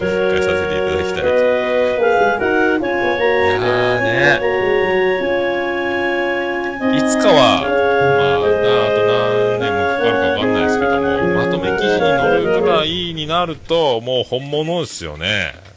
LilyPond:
<<
  \new Staff \with { instrumentName = "clarinet" } { \time 4/4 \tempo 4 = 150 cis''2. dis''4~ | dis''4 f''4 fis''4 gis''4 | ais''4 gis''2 ais''4~ | ais''4 gis''2.~ |
gis''2. f''4~ | f''4 dis''2. | f''4 fis''4 gis''8 fis''8 f''8 fis''8 | gis''4 fis''4 f''4 dis''8 cis''8 | }
  \new Staff \with { instrumentName = "clarinet" } { \time 4/4 ais'2. b'4~ | b'2 ais'4 cis''4~ | cis''4 dis''4 cis''2~ | cis''1~ |
cis''4 dis''2 cis''4~ | cis''4 c''2. | cis''2 gis'2~ | gis'4 ais'8 c''8 cis''8 c''8 ais'8 gis'8 | }
  \new Staff \with { instrumentName = "horn" } { \time 4/4 fis'1~ | fis'4 gis'4 fis'4 f'4 | fis'2 f'4 fis'4~ | fis'4 f'2.~ |
f'4 dis'2 gis'4~ | gis'1~ | gis'4 cis'4 dis'4 cis'4~ | cis'4. dis'8 cis'8 b8 ais4 | }
  \new Staff \with { instrumentName = "tuba" } { \time 4/4 fis2. b4~ | b4 ais8 gis8 dis'4 cis'8 b8 | ais4 b4 cis'8 b8 ais8 gis8 | fis4 cis'2.~ |
cis'4 c'2 cis'4 | cis4 gis2. | cis'4 ais4 c'4 cis'4 | f4 fis8 gis8 ais8 gis8 fis8 gis16 fis16 | }
>>